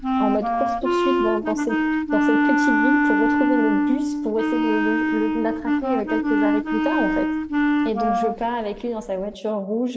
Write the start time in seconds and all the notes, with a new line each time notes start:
0.00 C4
0.39 A#3
0.81 F4
1.42 D#4
1.55 D4
1.66 D#4
2.05 D4
4.35 D#4
5.61 D4
5.80 C4
6.04 D#4
6.22 D4
6.62 D#4
7.48 D4
7.93 A#3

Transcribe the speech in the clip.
en mode course-poursuite dans, dans, cette, dans cette petite ville pour retrouver le bus, pour essayer de l'attraper euh, quelques arrêts plus tard, en fait. Et donc je pars avec lui dans sa voiture rouge.